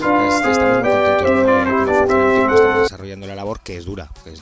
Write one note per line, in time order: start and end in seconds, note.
0.00 0.43 D4
0.00 0.42 F4
0.00 0.41 B4
0.00 0.83 F5
0.43 0.81 C4
0.43 0.83 G#4
0.43 0.83 C5
0.81 1.23 B3
0.81 1.45 G4
0.81 1.22 D5
0.81 1.24 G5
1.22 1.86 C4
1.22 1.63 C5
1.22 1.45 E5
1.46 1.67 F4
1.46 1.65 D5
1.65 1.87 E4
1.65 2.47 G4
1.65 1.85 C5
1.86 2.07 B3
1.86 2.08 D4
1.86 2.07 D5
2.07 2.48 C4
2.07 2.88 C4
2.07 2.48 E5
2.47 2.88 A3
2.47 2.88 A4
2.47 2.88 F#5